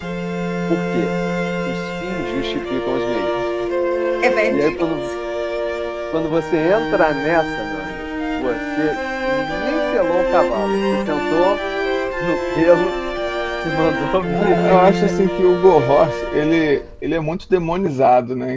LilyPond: <<
  \new Staff \with { instrumentName = "violin" } { \time 4/4 \tempo 4 = 114 f''1~ | f''4 d''2 c''4~ | c''4 d''2. | g''2.~ g''8 f''8 |
g''2.~ g''8 a''8 | ais''4 a''4 g''4 a''4~ | a''4 g''2 f''4~ | f''4 d''2. | }
  \new Staff \with { instrumentName = "violin" } { \time 4/4 c''1~ | c''4 ais'2 c''4~ | c''4 ais'2.~ | ais'1~ |
ais'4 c''4 d''4 c''4 | ais'8 c''8 d''4. c''4. | d''2 c''8 ais'8 a'4~ | a'4 ais'2. | }
  \new Staff \with { instrumentName = "viola" } { \time 4/4 a'1 | f'1~ | f'1 | dis'1~ |
dis'2 d'4 e'8 f'8 | g'4 f'4 g'4 f'4~ | f'2 e'4 f'4~ | f'1 | }
  \new Staff \with { instrumentName = "cello" } { \time 4/4 f1 | a4 ais2 a4~ | a4 ais2. | dis2. dis'4 |
d'4 c'4 b4 c'4 | g4 d'4 e'4 f'8 e'8 | d'8 c'8 ais4 c'4 f4~ | f4 ais2. | }
>>